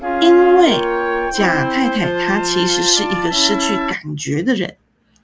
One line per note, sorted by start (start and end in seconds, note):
0.00 0.64 C#4
0.00 1.32 F4
0.00 0.67 G#4
0.00 0.66 F5
0.64 1.30 A#3
0.64 1.33 C#5
0.64 1.97 G5
1.32 2.00 C4
1.32 1.98 E4
1.32 2.95 C5
1.97 2.64 F3
1.97 3.30 F4
1.97 3.93 A5
2.64 3.30 F4
2.95 3.28 D5
3.29 3.93 C#4
3.29 3.93 E4
3.29 3.93 E5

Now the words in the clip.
因为贾太太她其实是一个失去感觉的人。